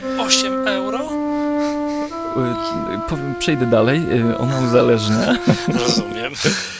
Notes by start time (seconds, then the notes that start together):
0.00 C4
1.06 D4
2.09 E4
3.11 F4
4.19 E4
5.24 F4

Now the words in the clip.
8 euro? Przejdę dalej. Ona uzależnia. Rozumiem.